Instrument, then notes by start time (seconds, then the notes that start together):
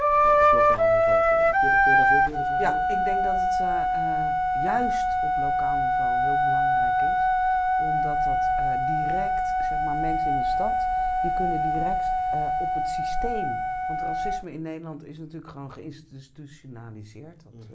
flute
0.00 D5
0.77 E5
1.52 G5
2.31 F#5